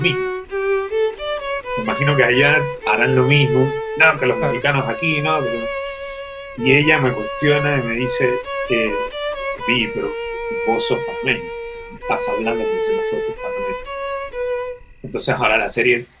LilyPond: \new Staff \with { instrumentName = "violin" } { \time 4/4 \tempo 4 = 130 fis'4 g'4 a'8 d''8 cis''8 b'8 | cis''4 b'4 a'2~ | a'4 b'4 cis''2~ | cis''2~ cis''16 a'8 b'8 cis''8.~ |
cis''4~ cis''16 b'4 cis''8 d''8 b'8 d''16~ | d''16 cis''8 b'8 ais'2~ ais'8.~ | ais'2 b'4 a'4~ | a'4 b'4 cis''4 b'4 | }